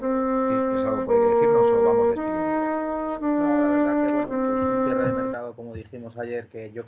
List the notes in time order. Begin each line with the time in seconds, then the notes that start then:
0.00 C4
1.07 A#3
2.14 D#4
3.20 D4
4.29 C4